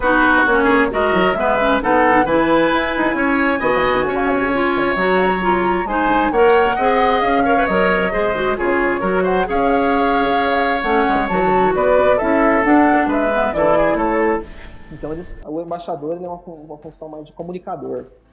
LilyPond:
<<
  \new Staff \with { instrumentName = "flute" } { \time 4/4 \tempo 4 = 133 b'4 cis''4 dis''4 e''4 | fis''4 gis''2.~ | gis''2. ais''4~ | ais''4 gis''4 fis''2 |
f''4 dis''2 cis''4~ | cis''8 fis''8 f''2. | fis''4 a''4 d''4 e''4 | fis''4 e''4 d''4 cis''4 | }
  \new Staff \with { instrumentName = "oboe" } { \time 4/4 fis'4. gis'8 ais'4 b'4 | a'4 b'2 cis''4 | dis''4 cis''2.~ | cis''4 c''4 cis''4 dis''4~ |
dis''8 cis''4. c''4 gis'4 | ais'8 c''8 cis''2.~ | cis''2 b'4 a'4~ | a'4 b'4 a'8 gis'8 a'4 | }
  \new Staff \with { instrumentName = "clarinet" } { \time 4/4 dis'4 cis'4 fis'4 b8 cis'8 | dis'4 e'2. | fis'2 f'4 fis'4 | f'4 dis'4 ais'4 gis'4~ |
gis'8 ais'16 b'16 ais'4 gis'8 fis'8 f'4 | fis'4 gis'2. | cis'4 fis'2 e'4 | d'4. b8 e'2 | }
  \new Staff \with { instrumentName = "bassoon" } { \time 4/4 b4 ais4 gis8 fis8 gis4 | b4 e4 e'8 dis'8 cis'4 | b4 cis'2 fis4~ | fis4 gis4 ais4 c'4 |
cis'4 fis4 gis4 cis4 | fis4 cis'2. | a8 gis8 fis4 b4 cis'4 | d'4 gis4 e4 a4 | }
>>